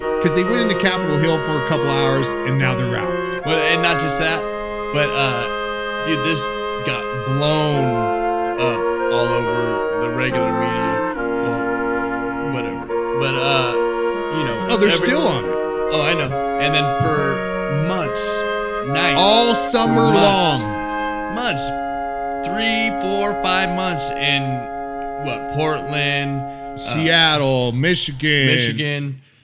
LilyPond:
<<
  \new Staff \with { instrumentName = "flute" } { \time 4/4 \tempo 4 = 70 dis''4 cis''2. | f''4 dis''2.~ | dis''4 f''4 cis''8 c''8 cis''4 | c''4 ais'2 cis''4~ |
cis''2 dis''4 f''4 | dis''2 f''4 g''4 | gis''4 f''2.~ | f''1 | }
  \new Staff \with { instrumentName = "oboe" } { \time 4/4 ais'2.~ ais'8 c''8 | cis''4 c''2.~ | c''2 ais'2 | a'4 f'2 ais'4~ |
ais'2~ ais'8 c''8 cis''4~ | cis''4 c''4 cis''8 c''8 ais'4 | c''4 gis'2.~ | gis'1 | }
  \new Staff \with { instrumentName = "clarinet" } { \time 4/4 fis'2 f'4 fis'4 | gis'1~ | gis'4 f'2 fis'8 dis'8 | c'8 cis'16 dis'16 cis'2 f'4~ |
f'4 fis'2 gis'4 | ais'4 gis'2 dis'4~ | dis'4 cis'2.~ | cis'1 | }
  \new Staff \with { instrumentName = "bassoon" } { \time 4/4 dis8 f8 fis8 gis8 ais8 gis8 fis8 f8 | dis8 cis8 gis2.~ | gis4 a4 ais4 dis4 | f4 ais,2 ais8 b8 |
ais8 gis8 fis8 f8 dis4 cis4 | fis4 gis4 cis'4 dis'4 | gis4 cis2.~ | cis1 | }
>>